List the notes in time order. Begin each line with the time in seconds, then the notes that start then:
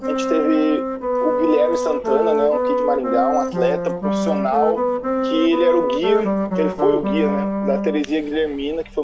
0.00 C4
1.00 B3
2.03 A3
2.49 B3
3.02 C4
3.52 F3
4.00 G3
4.50 A3
4.74 B3
5.02 C4
5.50 B3
6.02 A3
6.23 G3
6.49 F#3
6.77 D3
7.02 G3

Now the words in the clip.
a gente teve o Guilherme Santana, né, um aqui de Maringá, um atleta profissional, que ele era o guia, ele foi o guia, né, da Teresia Guilhermina, que foi